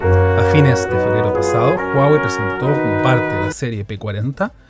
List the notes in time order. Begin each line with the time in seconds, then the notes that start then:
0.00 F#2 A#3 C#4 F#4
0.88 F#3 B3 D#4
1.33 F4 G#4
1.75 C#4 F#4 A#4
2.61 D#3 D#4 B4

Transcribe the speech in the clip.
A fines de febrero pasado, Huawei presentó como parte de la serie P40